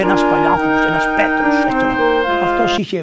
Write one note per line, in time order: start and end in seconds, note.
0.00 0.57 D4
0.00 0.56 F4
0.00 1.67 A#4
0.00 0.56 G#5
0.56 2.24 D#4
0.56 1.41 D#4
0.56 2.23 G5
1.41 1.69 D4
1.67 1.97 C4
1.67 2.78 C5
1.97 2.25 A#3
2.23 2.78 G#3
2.23 2.78 F4
2.23 2.78 F5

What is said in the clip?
ένας παλιάνθρωπος, ένας Πέτρος, έτσι το λέγανε αυτό. Αυτός είχε,